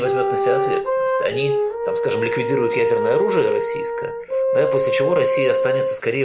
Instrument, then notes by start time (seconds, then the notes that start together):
horn
0.02 G4
0.84 C5
1.30 G#4
1.70 A#4
4.29 C5